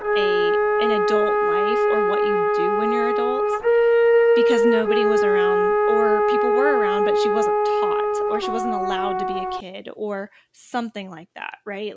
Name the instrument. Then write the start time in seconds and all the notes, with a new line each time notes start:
trombone
0.00 G#4
3.62 A#4
4.84 G#4
8.41 F#4